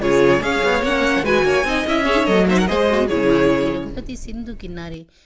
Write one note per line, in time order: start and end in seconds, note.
0.00 0.41 C#3
0.00 0.40 F4
0.00 0.42 G#4
0.00 0.42 C#5
0.40 0.62 C#4
0.40 0.81 G#4
0.40 1.24 C#5
0.40 0.83 F5
0.63 0.83 B3
0.83 1.22 A#3
0.83 1.23 C#4
0.83 1.25 F#5
1.22 1.43 G#3
1.22 1.64 F#4
1.22 1.44 B4
1.22 1.86 G#5
1.43 1.64 A#3
1.43 1.66 C#5
1.64 1.84 C4
1.64 1.86 D#4
1.64 2.04 D#5
1.86 2.27 C#4
1.86 2.04 E4
1.86 2.25 E5
2.04 2.25 G#4
2.04 2.45 C#5
2.25 2.68 F#3
2.25 2.46 A4
2.25 2.46 D#5
2.47 2.67 D#4
2.47 2.59 C5
2.47 2.57 E5
2.57 2.68 A#4
2.57 2.66 F#5
2.66 3.10 G#3
2.66 2.88 G#4
2.66 3.06 C5
2.66 3.08 D#5
2.89 3.09 F#4
3.06 3.94 C#3
3.06 3.91 E4
3.06 3.88 G#4
3.06 3.90 C#5